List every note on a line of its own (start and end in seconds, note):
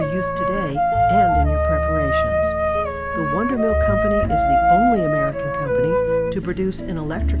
0.00 0.71 C#5
0.74 1.44 F5
1.44 2.85 D#5
2.85 3.55 C#5
3.56 4.26 D#5
4.28 4.95 F5
4.95 5.31 D#5
5.32 5.66 C#5
5.66 6.36 B4